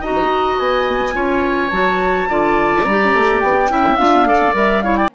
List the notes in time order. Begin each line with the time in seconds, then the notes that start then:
0.00 D#4 F#4 D#5 A#5
0.58 B3 G#5
1.12 C#4 F4 C#5
1.70 F#3 F#4 A5
2.28 D3 F4 D5
2.83 G3 A#5
2.89 G4
3.13 A3
3.40 B3 G5
3.69 C#4 E4 E5
3.96 D4 F4 F5
4.25 A4 D5
4.53 G3 A#4 E5
4.81 E4 C#5 F5
4.96 D5 G5